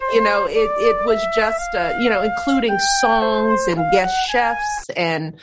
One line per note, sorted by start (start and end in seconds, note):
0.00 0.49 C5
0.54 1.07 D5
1.07 1.58 E5
1.58 2.65 F5
2.67 3.20 G5
3.20 3.74 C5
3.76 3.99 F5
3.99 4.26 F#5
4.27 4.81 G#5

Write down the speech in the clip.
You know, it, it was just, uh, you know, including songs and guest chefs and,